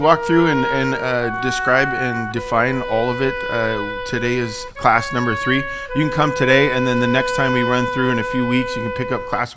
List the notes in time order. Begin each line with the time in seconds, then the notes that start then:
0.00 A#4
1.19 F#4
2.34 B4
4.75 C#5
5.89 B4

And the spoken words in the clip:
walk through and, and uh, describe and define all of it uh, today is class number three. You can come today and then the next time we run through in a few weeks you can pick up class